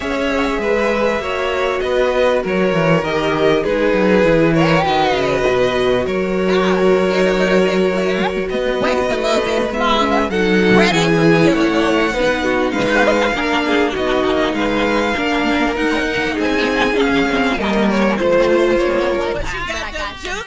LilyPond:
<<
  \new Staff \with { instrumentName = "violin" } { \time 4/4 \tempo 4 = 99 e''2. dis''4 | cis''4 dis''4 b'4. cis''8 | dis''2 cis''2~ | cis''2 dis''2 |
e''4 fis''4 gis''4 fis''4~ | fis''4 f''2 dis''4 | f''2 fis''4 gis''4 | f''4 dis''8 cis''8 c''4 cis''4 | }
  \new Staff \with { instrumentName = "violin" } { \time 4/4 cis''4 b'4 cis''4 b'4 | ais'2 gis'4. ais'8 | b'2 ais'2~ | ais'2 b'2~ |
b'4 a'4 gis'4 cis''4 | b'8 fis'8 b'4 ais'8 gis'8 fis'4 | b'4 ais'2 gis'4~ | gis'4 ais'4 c''4. ais'8 | }
  \new Staff \with { instrumentName = "viola" } { \time 4/4 gis'2 fis'2~ | fis'4 g'4 dis'4 e'4 | fis'1~ | fis'1 |
b8 cis'8 dis'4 e'2 | dis'2 d'4 dis'4~ | dis'4 d'4 dis'2 | cis'8 c'8 ais4 f'2 | }
  \new Staff \with { instrumentName = "cello" } { \time 4/4 cis'4 gis4 ais4 b4 | fis8 e8 dis4 gis8 fis8 e4 | dis8 cis8 b,4 fis2~ | fis2 b4 a4 |
gis4 fis4 e4 a4 | b4 gis4 ais4 b8 ais8 | gis4 ais4 dis'4 c'4 | cis'4 g4 a4 ais4 | }
>>